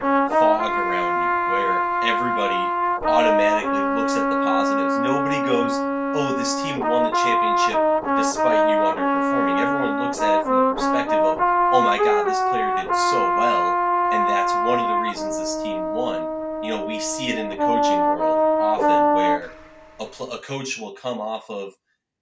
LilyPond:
\new Staff \with { instrumentName = "trombone" } { \time 4/4 \tempo 4 = 99 cis'8 dis'8 f'2.~ | f'4 dis'4 cis'2~ | cis'2.~ cis'16 dis'8 f'16~ | f'8. dis'8 cis'8 dis'4 cis'4~ cis'16~ |
cis'8. dis'8 c'8 cis'8 dis'8 f'4 gis'16~ | gis'16 fis'4 f'2~ f'8.~ | f'4 dis'2.~ | dis'4 d'4 dis'4 d'4 | }